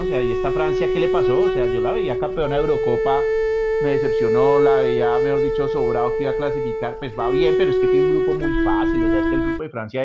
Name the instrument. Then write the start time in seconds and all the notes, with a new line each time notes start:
viola
0.00 F#4
2.42 A4
7.18 F#4
8.40 E4